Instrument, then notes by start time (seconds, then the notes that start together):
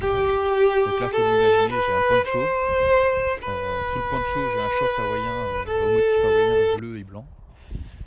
violin
0.01 G4
1.12 A4
1.70 B4
2.24 C5
3.41 B4
5.66 A4